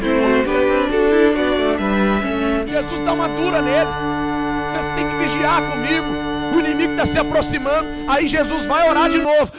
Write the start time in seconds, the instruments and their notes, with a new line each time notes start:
0.00 cello A3, viola C4, violin E4 C5
0.24 violin F#4
0.45 cello B3, viola D4, violin G4 B4
0.67 cello C4
0.89 cello D4, violin F#4 A4
1.11 violin E4
1.34 cello B3, violin F#4 D5
1.57 cello A3
1.77 cello G3, violin B4 E5
2.21 cello A3, viola C#4, violin A4
2.65 cello D3, viola D4, violin F#5
8.37 cello D4
8.82 cello C#4, viola E4, violin E5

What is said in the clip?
sono é esse? Jesus dá uma dura neles. Vocês têm que vigiar comigo. O inimigo está se aproximando. Aí Jesus vai orar de novo.